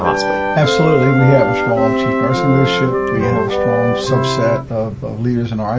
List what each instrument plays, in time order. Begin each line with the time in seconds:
0.00 tuba G3, trombone D4, horn B4, trumpet G5
0.60 tuba A3, trombone C4, horn C5, trumpet F5
1.16 tuba B3, trombone D4, horn G4
1.74 tuba C4, trombone C4, trumpet E5
2.30 tuba F3, horn A4, trumpet F5
2.86 tuba G3, horn G4
2.92 trumpet D5
3.19 trombone B3, trumpet C5
3.31 trombone A3
3.49 trombone B3, trumpet D5
4.05 tuba C3, trombone E4, trumpet C5